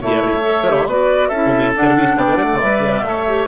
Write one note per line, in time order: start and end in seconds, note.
0.00 0.86 A3
0.00 0.42 E4
0.00 0.87 C#5
0.00 0.89 E5
0.42 0.63 A4
0.67 0.89 G4
0.86 1.29 B3
0.86 1.32 F#4
0.86 1.28 B4
0.86 1.28 D5
1.28 1.74 C#4
1.28 1.75 E4
1.28 2.15 A4
1.28 1.71 E5
1.75 2.62 D4
1.75 1.97 D4
1.75 2.18 F#5
1.97 2.16 C#4
2.16 2.37 B3
2.16 3.05 D5
2.16 2.36 G5
2.36 2.62 A3
2.36 2.57 F#5
2.60 3.03 G3
2.60 3.04 B4
2.60 3.46 E5
3.03 3.46 A3
3.03 3.25 A4
3.03 3.46 C#5
3.27 3.46 G4